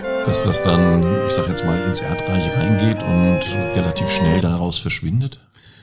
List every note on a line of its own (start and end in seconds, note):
0.00 0.50 A3
0.00 0.49 C4
0.00 0.50 C5
0.00 0.27 F5
0.28 0.48 D#5
0.48 0.99 B3
0.48 1.48 G4
0.48 0.97 D5
0.48 0.99 D5
0.99 1.48 C4
0.99 1.48 C5
0.99 1.50 D#5
1.48 1.97 D4
1.48 1.98 F4
1.48 2.95 A#4
1.48 1.96 F5
1.96 2.47 D#4
1.96 3.43 D#4
1.96 2.94 G5
2.50 2.96 D4
2.95 3.45 C4
2.95 3.47 C5
2.95 3.94 G#5
3.43 3.95 A#3
3.43 3.92 F4
3.43 4.41 C#5
3.93 4.41 G3
3.93 4.41 A#3
3.93 4.41 A#5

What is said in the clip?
dass das dann, ich sag jetzt mal, ins Erdreich reingeht und relativ schnell daraus verschwindet?